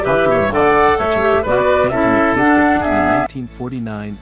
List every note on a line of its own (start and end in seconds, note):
0.00 0.50 E3
0.00 0.47 G4
0.00 0.27 B4
0.00 0.51 E5
0.30 0.53 C#5
0.50 0.96 D3
0.50 1.19 A4
0.50 0.98 D5
0.50 0.98 F#5
0.97 1.44 A3
0.97 1.42 C#5
0.97 1.45 E5
1.19 1.43 G4
1.42 1.90 B3
1.42 1.91 F#4
1.42 1.89 B4
1.42 1.89 D5
1.89 2.34 C#4
1.89 2.38 E4
1.89 2.80 A4
1.89 2.35 E5
2.34 3.26 D4
2.34 2.85 D4
2.34 2.83 F#5
2.80 3.26 B3
2.80 3.26 G#4
2.80 3.26 E5